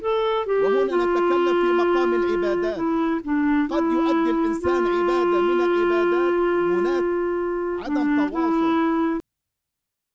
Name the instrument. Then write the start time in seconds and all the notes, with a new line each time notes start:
clarinet
0.00 A4
0.46 G4
0.89 F4
2.74 E4
3.24 D4
3.68 E4
4.60 F4
7.84 D4
8.32 E4